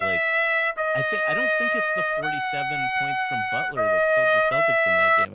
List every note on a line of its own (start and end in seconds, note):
0.00 0.75 E5
0.76 2.22 D#5
2.22 3.72 F#5
3.76 4.51 D#5
4.51 5.25 E5